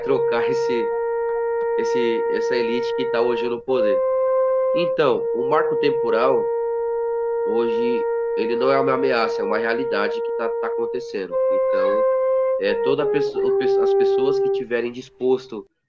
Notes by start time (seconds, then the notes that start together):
0.00 A#4
3.68 C5
5.02 A#4
11.30 C5
12.66 A#4
12.98 G#4
13.34 G4